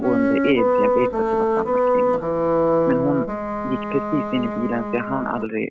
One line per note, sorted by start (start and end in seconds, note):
0.00 0.55 C#4
0.55 1.09 B3
1.12 1.64 A3
1.64 2.19 B3
2.20 3.26 E3
3.26 5.44 G#3